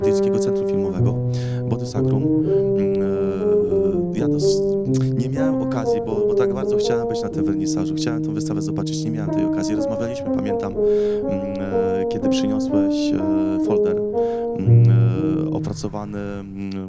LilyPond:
\new Staff \with { instrumentName = "tuba" } { \time 4/4 \tempo 4 = 123 g2 b,2 | c8 dis8 g2 gis8 g8 | f8 d8 g4 c4 c'4 | ais8 gis8 g8 gis8 ais4 dis4~ |
dis2. dis'4 | cis'4 c'8 ais8 gis4 cis'4 | ais4 c'4 d'4 dis'4 | gis4 ais4 ais,4 dis4 | }